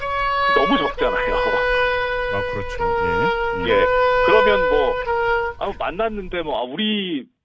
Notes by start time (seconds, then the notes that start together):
0.00 C#5
0.97 B4
2.78 A#4
3.68 B4
5.06 A#4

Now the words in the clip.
그 너무 적잖아요. 아, 그렇죠. 예. 음. 예. 그러면 뭐, 아, 만났는데 뭐, 아, 우리,